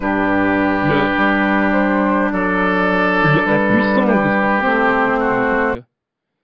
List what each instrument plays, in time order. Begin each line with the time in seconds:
0.00 bassoon G2, clarinet D4, oboe G4, flute B4
1.17 bassoon G3
1.72 flute C5
2.31 bassoon F#3, oboe A4, flute D5
3.45 bassoon G3, flute B4
4.07 oboe G4
4.60 bassoon A3, clarinet C4, flute C5
5.19 oboe F#4